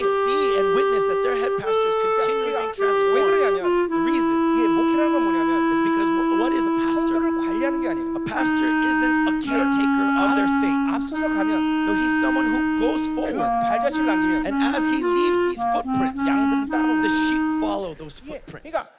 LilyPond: \new Staff \with { instrumentName = "clarinet" } { \time 4/4 \tempo 4 = 108 g'2. a'4~ | a'4 g'4. f'8 e'4~ | e'1~ | e'2. dis'4~ |
dis'4 cis'2. | dis'1 | ais4 dis'4 cis'8 dis'8 f'4 | ais8 c'8 cis'4 dis'2 | }